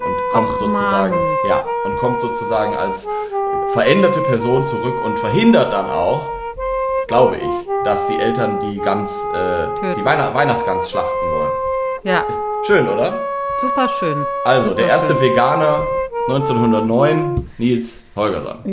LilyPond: \new Staff \with { instrumentName = "saxophone" } { \time 4/4 \tempo 4 = 110 b'2 c''4 ais'4~ | ais'4. gis'8 g'4 c''4 | ais'1 | c''4 ais'8 f'8 g'2 |
gis'2. ais'4 | c''2 gis'2 | cis''2. c''4~ | c''4. ais'8 a'4 f'4 | }